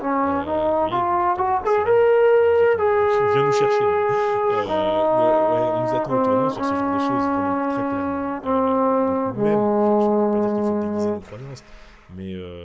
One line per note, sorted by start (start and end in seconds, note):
0.00 0.45 C#4
0.45 0.90 D#4
0.90 1.37 F4
1.37 1.60 F#4
1.64 1.85 G#4
1.85 2.77 A#4
2.77 4.65 G#4
4.67 6.07 D#4
6.07 6.54 C4
6.58 8.42 C#4
8.42 9.34 C4
9.34 11.22 G#3